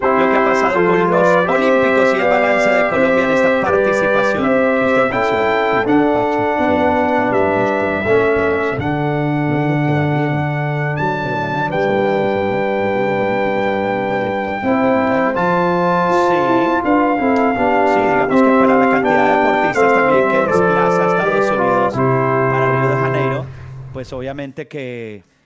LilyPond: <<
  \new Staff \with { instrumentName = "trumpet" } { \time 4/4 \tempo 4 = 82 c''4. d''8 e''4 f''4 | e''4 d''4 e''4 g''4 | fis''2 e''2 | fis''2. a''4 |
g''1~ | g''4 a''2 f''4~ | f''4 e''8 f''8 g''4 f''8 e''8 | d''2 c''2 | }
  \new Staff \with { instrumentName = "horn" } { \time 4/4 g'4 a'8 b'8 c''4 d''4 | c''4 b'4 c''4 a'4~ | a'4 b'2 a'4~ | a'1 |
b'1 | c''2. b'8 a'8 | g'2. c''4~ | c''4 b'4 g'2 | }
  \new Staff \with { instrumentName = "trombone" } { \time 4/4 e'4 f'4 g'2~ | g'2. e'4 | d'2. cis'4 | d'1~ |
d'1 | e'4 f'2~ f'8 e'8 | d'4 c'4 d'4 c'4 | a'4 g'8 f'8 e'2 | }
  \new Staff \with { instrumentName = "tuba" } { \time 4/4 c'4 f4 c'4 b4 | c'4 g4 c'4 cis'4 | d'4 b4 g4 a4 | d2. fis4 |
g1 | c'4 f4 f'8 e'8 d'8 c'8 | b4 c'4 b4 a8 g8 | f4 g4 c2 | }
>>